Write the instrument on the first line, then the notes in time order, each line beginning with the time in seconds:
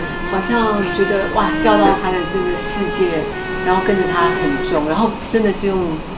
cello
0.00 F4
1.38 D#4
1.92 G#4
3.32 F#4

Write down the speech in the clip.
好像觉得哇掉到他的那个世界，然后跟着他很重，然后真的是用